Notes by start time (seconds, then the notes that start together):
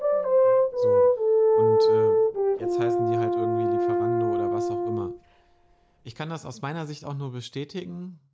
0.00 D5
0.23 C5
0.72 B4
1.16 A4
2.34 G4
2.61 F4